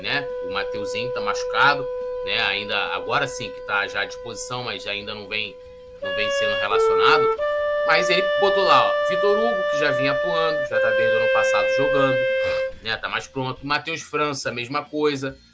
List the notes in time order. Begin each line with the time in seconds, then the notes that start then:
0.00 B4
6.02 C#5
6.70 A4
7.38 D5
10.71 C5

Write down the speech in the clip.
né? O Mateuzinho tá machucado né? Ainda agora sim que está já à disposição, mas ainda não vem não vem sendo relacionado. Mas ele botou lá, ó, Vitor Hugo, que já vinha atuando, já está desde o ano passado jogando, né? Tá mais pronto. Matheus França, mesma coisa.